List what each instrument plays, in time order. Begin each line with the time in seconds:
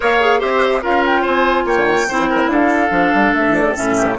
0.00 bassoon A#3, clarinet A#4, oboe C#5, flute F5
0.20 clarinet G#4
0.39 bassoon C4, clarinet G4, oboe C5, flute E5
0.82 bassoon C#4, clarinet F4, oboe A#4, flute F5
1.05 flute G5
1.21 bassoon C4, oboe C5, flute G#5
1.65 bassoon A#3, oboe C#5, flute G5
2.08 bassoon C4, clarinet E4, oboe C5
2.29 oboe A#4
2.48 bassoon D4, oboe A4, flute F5
2.89 bassoon F3, clarinet D4
3.14 bassoon G3
3.32 bassoon A3, flute E5
3.54 flute D5
3.75 bassoon A2, clarinet C#4, flute E5
3.96 oboe G4